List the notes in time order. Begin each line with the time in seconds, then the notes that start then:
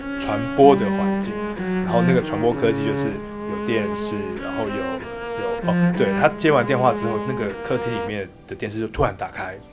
0.00 C#4
0.61 G3
1.25 G#3
1.58 F#3
1.88 F3
2.20 D#3
2.51 C#3
3.12 G#3
4.39 C#4
4.67 C4
5.02 A#3
5.62 F3
5.96 G3
6.24 G#3
7.51 A#3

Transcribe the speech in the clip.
传播的环境，然后那个传播科技就是有电视，然后有。有哦，对，他接完电话之后，那个客厅里面的电视就突然打开，